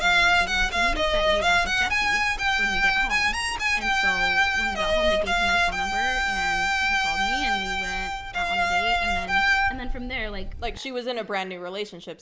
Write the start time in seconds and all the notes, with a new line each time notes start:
0.00 F5
0.47 F#5
0.71 F5
0.96 D#5
1.42 F5
1.66 F#5
1.90 G#5
2.38 G5
3.09 G#5
3.33 A#5
3.59 G#5
3.80 G5
4.75 D#5
5.26 F5
5.71 G5
8.33 F5
9.27 G5